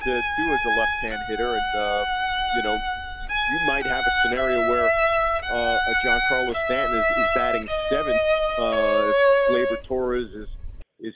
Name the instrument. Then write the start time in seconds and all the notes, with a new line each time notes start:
violin
0.00 G#5
1.11 F#5
3.28 G#5
3.81 F#5
4.36 E5
5.41 F#5
6.54 E5
7.67 D#5
8.72 C#5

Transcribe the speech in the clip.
uh, too as a left-hand hitter. And uh, you know, you might have a scenario where uh, a Giancarlo Stanton is, is batting seventh uh, if Gleyber Torres is is